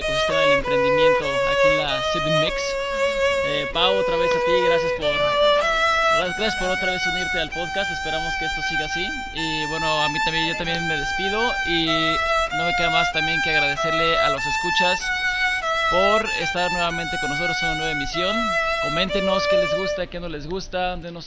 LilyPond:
\new Staff \with { instrumentName = "violin" } { \time 4/4 \tempo 4 = 96 dis''8 cis''8 b'4 cis''4 dis''4 | cis''2 b'2 | d''4 e''4 fis''2 | g''2. a''4~ |
a''4 g''2 e''4 | f''4 g''4 e''4 a''4 | fis''4 e''4 a''16 g''16 a''8 fis''4~ | fis''4 e''4. d''4. | }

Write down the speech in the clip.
ecosistema del emprendimiento aquí en la CDMX. Eh, Pau, otra vez a ti, gracias por Gracias por otra vez unirte al podcast. Esperamos que esto siga así. Y bueno, a mí también, yo también me despido. Y no me queda más también que agradecerle a los escuchas por estar nuevamente con nosotros en una nueva emisión. Coméntenos qué les gusta, qué no les gusta. Denos